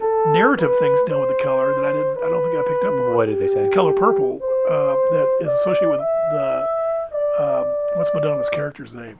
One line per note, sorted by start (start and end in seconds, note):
0.00 0.54 A4
0.57 1.08 B4
1.08 2.15 C5
2.15 3.24 B4
3.25 4.34 G4
4.40 5.45 C5
5.45 6.00 D5
6.00 7.09 E5
7.11 8.72 D5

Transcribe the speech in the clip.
narrative things done with the color that I didn't, I don't think I picked up on. What did they say? The color purple uh, that is associated with the. Um, what's Madonna's character's name?